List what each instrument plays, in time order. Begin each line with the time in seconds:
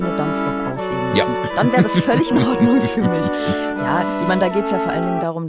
0.00 bassoon G3, clarinet C#4 A4, flute E4
0.75 bassoon F#3, clarinet F#4 D5, flute A4
1.48 bassoon G#3, clarinet E4, flute B4
2.24 bassoon A#3, flute F#4, clarinet C#5
3.00 bassoon B3, clarinet D4 D5
3.37 bassoon A3
3.73 bassoon G3, flute B4, clarinet E5
4.50 bassoon A3, clarinet C#4, flute A4
4.91 flute G4